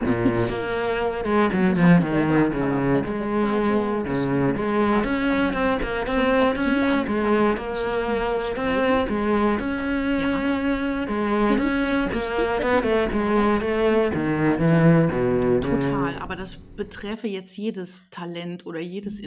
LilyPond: \new Staff \with { instrumentName = "cello" } { \time 4/4 \tempo 4 = 119 ais,4 ais4. gis8 fis8 f8 | dis4 cis4 gis2 | cis4 gis4 cis'4 c'8 ais8 | c'4 cis'4 gis4 ais4~ |
ais4 c'4 gis4 cis'4~ | cis'2 gis4 cis'4 | ais4 b8 a8 gis4 a4 | dis4 e4 b,4 cis4 | }